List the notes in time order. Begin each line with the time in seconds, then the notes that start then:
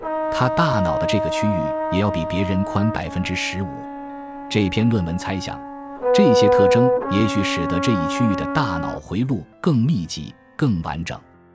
0.01 D#4
3.00 C#4
6.01 B3
7.02 C#4